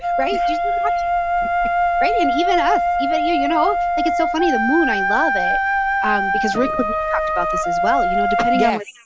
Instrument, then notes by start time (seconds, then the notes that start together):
flute
0.00 F5
4.36 G5
6.54 D#5
7.63 F5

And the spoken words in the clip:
right right and even us even you you know like it's so funny the moon i love it um, because Rick Levine talked about this as well. You know, depending yes. on what